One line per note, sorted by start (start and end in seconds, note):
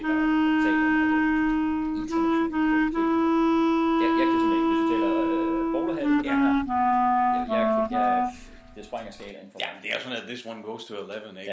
0.00 2.07 D#4
2.08 2.49 E4
2.49 2.90 D#4
2.91 6.01 E4
6.01 6.21 D4
6.23 6.65 C#4
6.65 7.46 B3
7.46 7.87 A3
7.89 8.31 B3